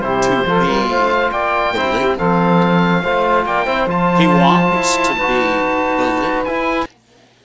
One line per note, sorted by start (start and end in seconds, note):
0.00 0.43 C3
0.00 0.46 E4
0.00 0.47 G4
0.00 0.86 C5
0.46 0.67 F3
0.46 1.75 F4
0.46 0.65 A4
0.65 0.87 G3
0.65 0.87 A#4
0.87 1.30 A3
0.87 1.31 C5
0.87 1.31 F5
1.31 1.75 A#3
1.31 1.74 D5
1.31 2.17 G5
1.74 2.18 C4
1.74 2.17 E4
1.74 1.95 C5
1.96 2.16 G4
2.16 3.03 F3
2.16 3.03 C4
2.16 3.01 A4
2.16 3.46 F5
3.01 3.45 A3
3.01 3.65 F4
3.01 3.44 C5
3.45 3.67 A#3
3.45 3.64 D5
3.45 3.89 G5
3.64 3.86 C4
3.64 3.87 E4
3.64 5.14 C5
3.86 4.72 F3
3.86 5.16 F4
3.86 6.44 A5
4.74 5.17 E4
5.16 6.47 D#4
5.16 6.46 F#4
5.16 6.86 B4
6.44 6.86 E4
6.44 6.86 G#5